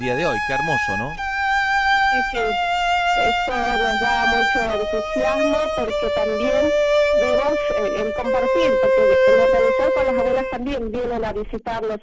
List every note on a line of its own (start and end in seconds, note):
0.00 1.17 G#5
1.17 2.34 G5
2.34 3.50 F5
3.50 4.68 G5
4.69 5.87 D#5
5.89 8.24 D5
8.24 10.59 C5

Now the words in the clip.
día de hoy. Qué hermoso, ¿no? Sí, sí, eso nos da mucho entusiasmo porque también vemos eh, el compartir, porque el organizar con las abuelas también vienen a visitarnos